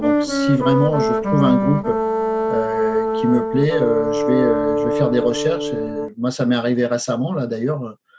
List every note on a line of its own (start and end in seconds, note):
0.00 0.26 D4
0.26 0.57 C#4
0.59 0.90 B3
0.91 1.21 A3
1.23 1.82 G3
1.82 3.66 A3
3.67 6.08 D3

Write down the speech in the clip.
Donc, si vraiment je trouve un groupe euh, qui me plaît, je, vais, je vais faire des recherches. moi, ça m'est arrivé récemment, là d'ailleurs.